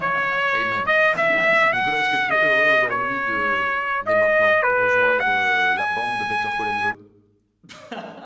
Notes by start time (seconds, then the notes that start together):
0.01 C#5
0.85 D#5
1.16 E5
1.73 F#5
2.30 D#5
2.89 C#5
4.05 D#5
4.62 B4
5.19 F#5
5.77 G#5